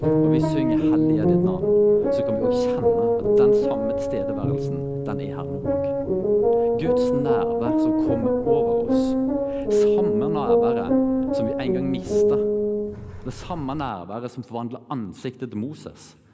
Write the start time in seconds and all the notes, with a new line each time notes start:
0.02 D#3
0.41 D#4
0.79 D#3
1.23 F3
1.42 F#3
1.61 G#3
2.03 C#4
2.41 B3
2.82 A#3
3.23 G#3
3.61 C#4
4.42 C#3
5.64 C#4
6.08 F#3
6.22 G#3
6.42 A#3
6.84 B3
7.24 A#3
7.65 D#4
8.07 C#4
8.22 B3
8.45 A#3
8.88 C4
9.27 C#4
9.65 G#3
10.46 A#3
10.88 C4
11.27 C#4
11.65 F#3
12.09 G#3